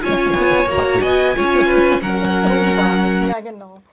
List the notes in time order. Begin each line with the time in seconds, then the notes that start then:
0.00 C#4 F4 C#5 G#5
0.33 B3
0.65 A#3 F#4 A#5
1.01 B3 D#5 G#5
1.33 C#4 F4 C#5
1.66 B4
2.01 F#3 C#4 A#4 F#5